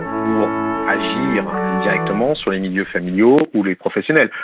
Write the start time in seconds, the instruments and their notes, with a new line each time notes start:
0.00 cello A2, trombone C#4, saxophone E4, trumpet A4
0.76 cello A3
1.11 cello G3
1.48 cello F#3, trombone F#4, saxophone A4, trumpet D5
1.85 cello E3